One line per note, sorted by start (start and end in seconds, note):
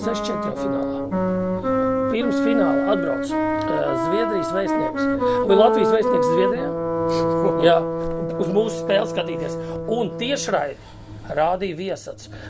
0.00 0.53 G#3
0.53 1.07 C#3
1.10 1.61 F#3
1.61 2.16 C4
2.19 3.28 C#4
3.28 3.83 D#4
3.84 4.64 E4
4.64 4.92 D#4
4.92 5.17 C#4
5.17 5.44 B3
5.47 6.00 A3
6.00 6.54 B3
6.54 10.63 E3